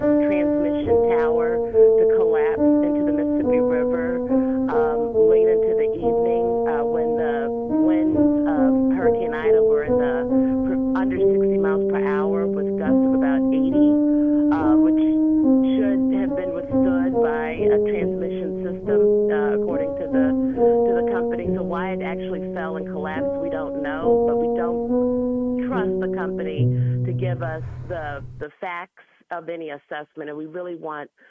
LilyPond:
\new Staff \with { instrumentName = "tuba" } { \time 4/4 \tempo 4 = 70 d'4 ais4 a4 d'4 | b4 c'8 ais8 a4 ais4~ | ais4 dis'8 d'8 c'8 ais8 a8 b8 | c'4 g2 c'4 |
d'4 dis'4 c'4 cis'8 c'8 | ais8 gis8 fis4 gis4 cis'8 c'8 | ais4 fis2 cis'4 | ais4 b4 fis4 b,4 | }